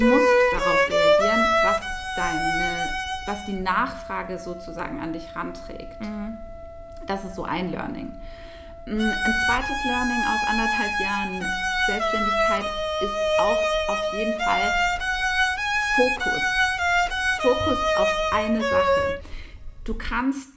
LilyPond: \new Staff \with { instrumentName = "violin" } { \time 4/4 \tempo 4 = 100 b'4 cis''8 d''8 e''4 fis''4~ | fis''2 e''2~ | e''1~ | e''2. fis''4 |
gis''2. fis''4 | e''4 dis''2. | f''4 fis''4 gis''4 fis''4 | f''8 fis''8 dis''2 cis''4 | }